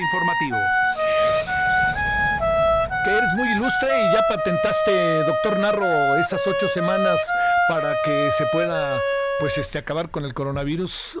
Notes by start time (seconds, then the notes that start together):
0.00 A#5
0.50 F#5
0.95 D#5
1.46 F#5
1.94 G#5
2.39 E5
2.89 F#5
3.36 G#5
3.61 F#5
3.88 E5
4.35 D#5
5.80 F5
6.30 C#5
6.76 D#5
7.26 F5
7.73 D#5
8.71 C#5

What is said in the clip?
informativo. Que eres muy ilustre y ya patentaste, doctor Narro, esas ocho semanas para que se pueda, pues, este, acabar con el coronavirus.